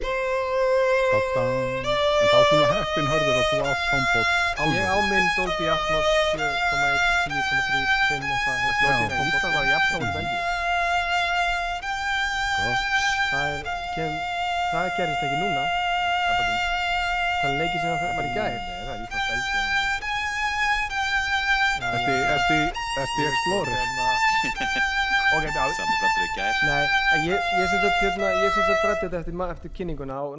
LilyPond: \new Staff \with { instrumentName = "violin" } { \time 4/4 \tempo 4 = 66 c''2 d''4 dis''4 | f''4 gis''4 dis''4 f''4 | g''4 gis''4 g''4 f''4~ | f''4 g''2 f''4~ |
f''1~ | f''4 g''4 gis''4 g''4 | f''4 ais''4 a''4 g''4 | a''4 g''4 f''4 e''4 | }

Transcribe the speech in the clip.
Ok. Da-da. En þá ertu nú heppin hörður að þú átt HomePod alveg Ég á sko. minn Dolby Atmos 7,1, 10,3, 5 eitthvað. Það slótt inn að HomePod, Ísland var jafn á Belgíu. Sko. Það er, kem, það gerist ekki núna. iPadum- Það er leikið sem var, var í mínum, Nei, það er Ísland Belgía núna. Í Explorer? Hérna- Ok, já, Sami brandur í gær. Nei, ég, ég sem sagt, hérna, ég sem sagt rætti þetta eftir, ma- eftir kynninguna og